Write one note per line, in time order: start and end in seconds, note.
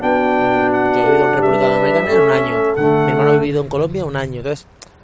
0.00 1.03 B3
0.00 2.07 D4
0.00 1.38 F#4
0.00 0.71 G5
0.72 1.41 F#5
1.03 1.37 A3
1.38 2.07 G3
1.38 2.09 B4
1.38 2.75 E5
2.07 2.76 A3
2.07 2.77 C#4
2.07 3.48 A4
2.75 3.46 D3
2.75 3.49 A3
2.75 3.44 F#5